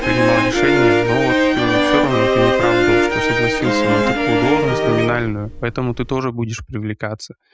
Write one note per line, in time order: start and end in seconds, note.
0.00 0.52 C4
0.00 0.52 D#4
0.00 0.52 C5
0.00 0.52 G#5
0.52 1.05 D4
0.52 1.03 F4
0.52 1.28 A#4
0.52 1.04 F5
1.05 1.57 D#4
1.05 2.09 G5
1.28 1.54 C5
1.56 2.08 B3
1.56 2.10 D4
1.56 2.06 D5
2.06 2.60 C4
2.06 2.59 G4
2.06 2.84 C5
2.06 2.60 D#5
2.59 3.10 D4
2.59 3.10 F4
2.59 3.10 F5
2.84 3.62 A#4
3.10 3.62 D#4
3.10 3.88 D#4
3.10 3.61 G5
3.62 4.15 G#3
3.62 4.15 C5
3.62 4.65 F5
3.88 4.01 D4
4.02 4.14 C4
4.14 4.67 A#3
4.14 4.66 D4
4.14 5.19 A#4
4.65 5.19 D#3
4.65 5.18 G4
4.65 5.17 D#5